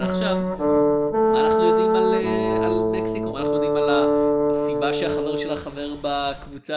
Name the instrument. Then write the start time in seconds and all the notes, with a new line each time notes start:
bassoon
0.00 F#3
0.57 D3
1.11 A3
2.21 A2
3.36 D3